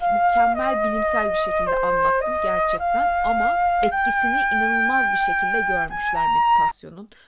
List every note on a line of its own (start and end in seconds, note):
0.00 0.54 F5
0.54 1.66 D#5
1.66 2.21 C5
2.21 2.77 D#5
2.79 3.91 F5
3.91 5.87 G5
5.89 6.14 G#5
6.14 6.70 A#5